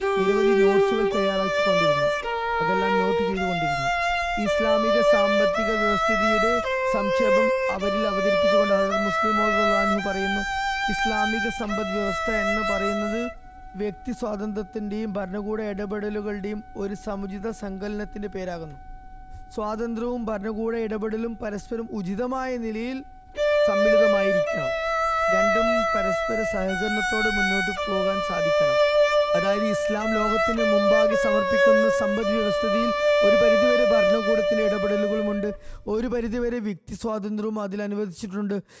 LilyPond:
\new Staff \with { instrumentName = "violin" } { \time 4/4 \tempo 4 = 54 g'4 d''4 ais'4 f''4 | d''4 e''4 c''4 d''4 | e''4 g''4. e''4. | fis''1~ |
fis''1~ | fis''4 d''4 e''2 | fis''4 d''2 e''8 d''8 | cis''4 d''2. | }